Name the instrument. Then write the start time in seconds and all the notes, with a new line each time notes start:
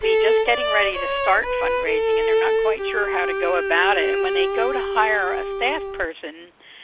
violin
0.01 A4
0.45 D5
0.93 C#5
1.42 B4
1.85 A4
2.77 G4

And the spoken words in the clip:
be just getting ready to start fundraising and they're not quite sure how to go about it. And when they go to hire a staff person,